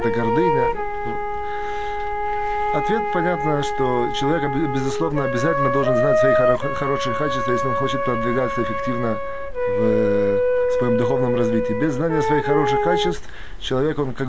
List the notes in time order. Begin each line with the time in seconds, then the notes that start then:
0.00 A#4
0.74 G#4
5.14 C#5
5.83 D#5
6.60 C#5
9.52 B4
12.08 A4
12.42 G#4